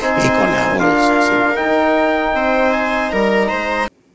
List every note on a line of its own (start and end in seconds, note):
0.00 0.79 C4
0.00 0.78 D#4
0.00 0.78 C5
0.00 0.79 G#5
0.78 1.57 D4
0.78 1.55 F4
0.78 2.35 A#4
0.78 1.56 F5
1.55 3.88 D#4
1.55 2.33 D#4
1.55 2.72 G5
2.33 3.11 C4
2.33 3.12 C5
2.72 3.10 G#5
3.10 3.51 G3
3.10 3.48 A#4
3.10 3.87 A#5
3.48 3.88 G#3
3.48 3.87 C5